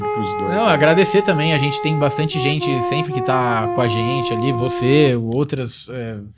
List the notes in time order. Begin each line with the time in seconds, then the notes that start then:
0.00 G#4
2.29 F#4
2.56 F4
3.06 F#4
3.56 F4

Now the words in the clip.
pros dois. Não, né? agradecer também. A gente tem bastante gente sempre que tá com a gente ali, você, outros é,